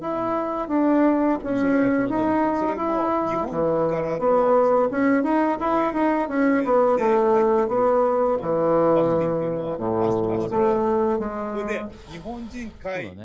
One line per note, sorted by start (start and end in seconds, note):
0.00 0.68 E4
0.68 1.38 D4
1.43 2.08 C#4
2.08 2.76 D#4
2.76 3.46 E4
3.51 4.19 E3
4.19 4.88 B3
4.91 5.23 C#4
5.23 5.58 D#4
5.59 5.93 E4
5.93 6.28 D#4
6.28 6.63 C#4
6.64 6.98 B3
6.98 7.68 A3
7.68 8.38 B3
8.41 9.77 E3
9.77 10.47 A2
10.50 11.18 A3
11.18 11.88 G#3